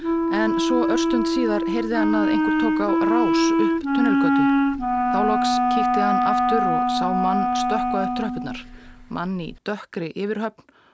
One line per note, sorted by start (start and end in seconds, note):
0.00 1.90 E4
1.90 2.84 D#4
2.84 3.80 E4
3.81 4.76 C#4
4.77 8.58 B3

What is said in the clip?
en svo örstund síðar heyrði hann að einhver tók á rás upp tunnelgötu. Þáloks kíkti hann aftur og sá mann stökka upp tröppunar, mann í dökkri yfirhöfn